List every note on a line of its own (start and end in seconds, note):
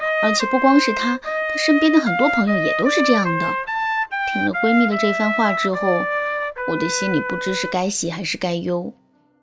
0.00 0.39 D#5
0.39 1.21 C5
1.24 2.05 D#5
2.05 2.46 F5
2.46 2.84 D#5
2.84 3.24 D5
3.24 3.65 C5
3.66 4.07 A5
4.10 4.51 G5
4.53 4.91 F5
4.91 5.72 E5
5.73 6.55 D5
6.56 7.78 B4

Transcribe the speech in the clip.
而且不光是她，她身边的很多朋友也都是这样的。听了闺蜜的这番话之后，我的心里不知是该喜还是该忧。